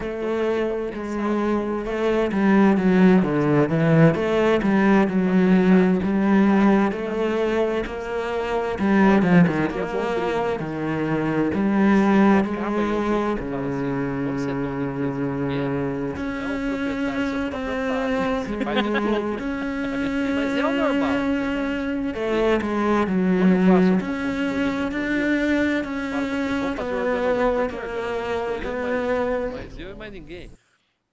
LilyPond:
\new Staff \with { instrumentName = "cello" } { \time 4/4 \tempo 4 = 65 a4 gis4 a8 g8 fis8 d8 | e8 a8 g8 fis4 g4 a8~ | a8 ais4 g8 f16 dis16 ais4 dis8~ | dis8 g4 gis4 cis4.~ |
cis4. cis'4. c'4 | gis4 cis'2. | a8 gis8 fis4 cis'4 d'4 | cis'4 b4 ais4 b4 | }